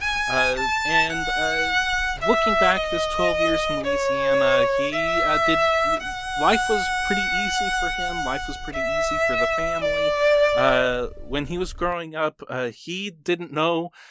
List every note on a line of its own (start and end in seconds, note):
0.00 0.55 G#5
0.56 1.09 A5
1.09 2.18 F#5
2.21 2.74 E5
2.74 3.83 D#5
3.83 4.92 C#5
4.92 6.00 E5
6.00 8.72 F#5
8.73 9.81 E5
9.81 10.90 D5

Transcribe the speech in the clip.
uh, and looking back at his 12 years in Louisiana, he did life was pretty easy for him. Life was pretty easy for the family. Uh, when he was growing up, uh, he didn't know,